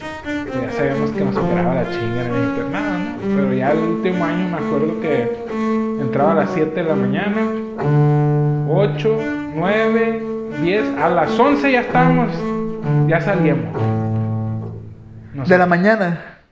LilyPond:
\new Staff \with { instrumentName = "double bass" } { \time 4/4 \tempo 4 = 131 dis'8 d'8 c'8 ais8 a8 g8 f4 | f'4 cis'4 d'4 g4 | a4 d'4 a4 ais4 | a4. g8 fis4 g4 |
a4 d2. | d'4 a2 d'8 cis'8 | b8 a8 gis4 e4 a4 | d4 e4 a,2 | }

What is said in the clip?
Ya sabíamos que nos esperaba la chinga en el internado, ¿no? Pero ya el último año me acuerdo que entraba a las 7 de la mañana, 8, 9, 10, a las 11 ya estábamos, ya salíamos, güey. De la mañana.